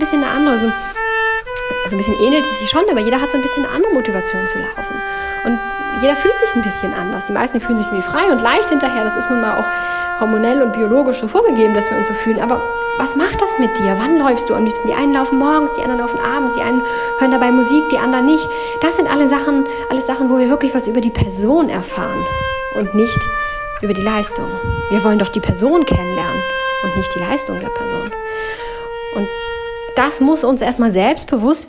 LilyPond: \new Staff \with { instrumentName = "oboe" } { \time 4/4 \tempo 4 = 63 g'4 a'8 b'8 c''4 b'4 | a'4 g'2. | f'1 | a'4 ais'4 a'4 ais'4~ |
ais'1~ | ais'2. c''4 | d''4 dis''8 ais'4. c''4~ | c''4 ais'8 a'8 ais'2 | }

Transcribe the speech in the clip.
bisschen eine andere, so, so ein bisschen ähnelt es sich schon, aber jeder hat so ein bisschen eine andere Motivation zu laufen. Und jeder fühlt sich ein bisschen anders. Die meisten fühlen sich irgendwie frei und leicht hinterher. Das ist nun mal auch hormonell und biologisch so vorgegeben, dass wir uns so fühlen. Aber was macht das mit dir? Wann läufst du am liebsten? Die einen laufen morgens, die anderen laufen abends, die einen hören dabei Musik, die anderen nicht. Das sind alle Sachen, alles Sachen, wo wir wirklich was über die Person erfahren und nicht über die Leistung. Wir wollen doch die Person kennenlernen und nicht die Leistung der Person. Das muss uns erstmal selbst bewusst